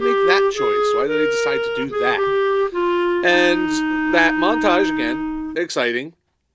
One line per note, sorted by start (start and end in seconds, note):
0.00 0.54 G4
0.54 1.06 G#4
1.06 1.87 A#4
1.89 2.16 G#4
2.16 2.70 G4
2.71 3.26 F4
3.28 5.55 D#4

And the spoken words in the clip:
make that choice? Why did they decide to do that? And that montage again, exciting.